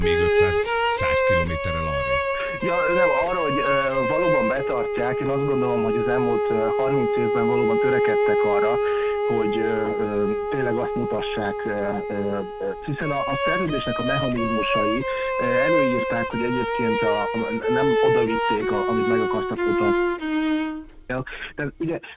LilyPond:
\new Staff \with { instrumentName = "violin" } { \time 4/4 \tempo 4 = 92 gis'4 ais'8 c''8. cis''4.~ cis''16 | c''4 cis''4 c''4 gis'4~ | gis'1~ | gis'1~ |
gis'1 | cis''4 dis''4 cis''4 c''4~ | c''4 ais'2 a'4 | ais'8 fis'4. f'4 dis'4 | }